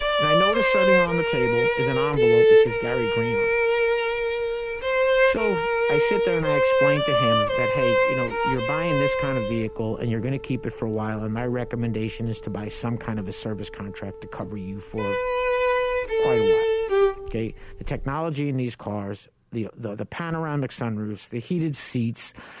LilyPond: \new Staff \with { instrumentName = "violin" } { \time 4/4 \tempo 4 = 112 d''4 c''4 ais'2 | a'4 ais'2.~ | ais'4 c''4 ais'2 | c''4 d''4 c''4. ais'8 |
c''2 a'2~ | a'1~ | a'1 | b'2 a'4. g'8 | }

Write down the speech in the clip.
And I noticed sitting on the table is an envelope that says Gary Green on it. So I sit there and I explain to him that, hey, you know, you're buying this kind of vehicle and you're going to keep it for a while. And my recommendation is to buy some kind of a service contract to cover you for quite a while. Okay. The technology in these cars, the, the, the panoramic sunroofs, the heated seats,